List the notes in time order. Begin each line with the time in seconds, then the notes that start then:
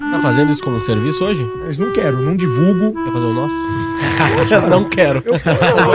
0.00 D4
0.57 F#4
1.77 G4
2.35 F#4
2.91 E4